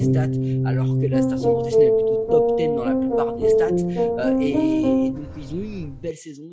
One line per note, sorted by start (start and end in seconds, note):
0.00 1.12 C3
1.12 1.40 C4
1.43 1.70 A#3
1.70 2.27 A3
2.28 2.84 A#3
2.84 3.10 C4
3.10 3.39 A#3
3.41 3.67 A3
3.67 3.95 F3
3.95 4.22 A#3
4.22 4.51 C4
4.53 4.82 D#4
4.82 5.10 C4